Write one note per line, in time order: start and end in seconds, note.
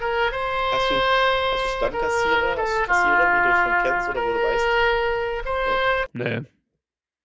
0.00 0.31 A#4
0.31 1.91 C5
1.92 2.56 A#4
2.56 2.87 A4
2.87 4.15 F4
4.15 5.43 A#4
5.45 6.06 C5